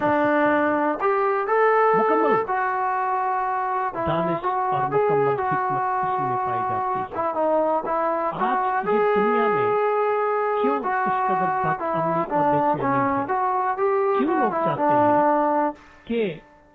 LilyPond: \new Staff \with { instrumentName = "trombone" } { \time 4/4 \tempo 4 = 122 d'2 g'4 a'4~ | a'4 fis'2. | e'4 fis'4 gis'4 fis'4~ | fis'2~ fis'8 e'8 dis'4 |
e'4 fis'4 gis'2~ | gis'2 fis'2 | e'4 d'4 cis'4 fis'4 | g'4 fis'8 e'8 d'2 | }